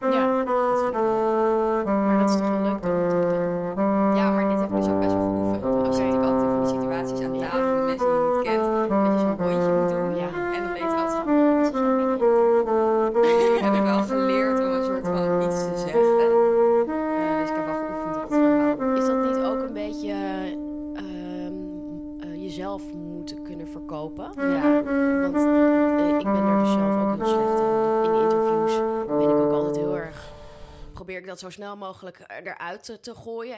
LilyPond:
\new Staff \with { instrumentName = "bassoon" } { \time 4/4 \tempo 4 = 64 c'8 b8 a4 g4 f4 | g4 g,4 c2 | c'8 b8 a8 g8 f4 f'8 e'8 | d'8 c'8 ais8 a8 ais8 g8 c'4 |
f4 ais4 dis'4. d'8 | c'4 d'2.~ | d'2 cis'16 d'16 cis'8 d'4 | g4 a2 d4 | }